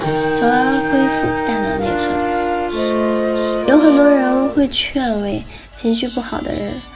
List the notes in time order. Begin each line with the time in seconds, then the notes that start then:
0.00 D#3 D#4 A#4 G5
0.91 D#4
1.78 D4 F4 F5
2.71 A3 C5 D#5
3.61 A#3 A#4 D5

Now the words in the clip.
从而恢复大脑内存。有很多人会劝慰情绪不好的人